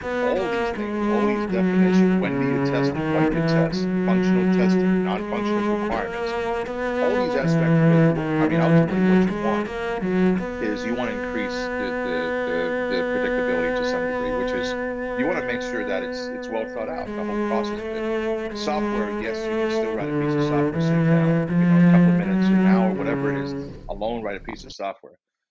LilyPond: \new Staff \with { instrumentName = "cello" } { \time 4/4 \tempo 4 = 81 b8 ais8 gis4 fis4 cis4 | dis8 e8 fis2 gis4 | ais4 b4 e4 dis8 e8 | fis8 gis8 ais8 fis8 b2~ |
b1~ | b2. gis4 | a4 gis4 a4 d4 | e4 f4 fis4 cis4 | }